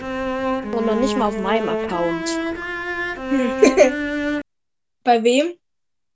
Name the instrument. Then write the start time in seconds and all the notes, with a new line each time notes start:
cello
0.00 C4
0.63 G#3
1.25 A3
1.91 E4
2.55 F4
3.16 C4
3.81 D4